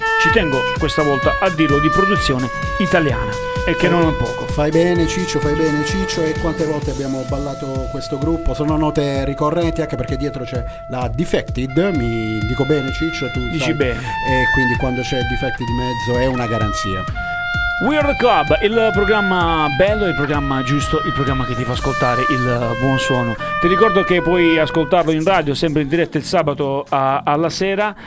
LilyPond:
\new Staff \with { instrumentName = "oboe" } { \time 4/4 \tempo 4 = 77 a'8 b'8 cis''4 d''4 cis''4 | b'2 a'2~ | a'4 e''2.~ | e''2. f''4~ |
f''2 a''4 g''4 | ais''4 dis''4 f''4 g''4 | f''4 g''8 f''8 dis''2 | d''4 c''4 d''4 b'4 | }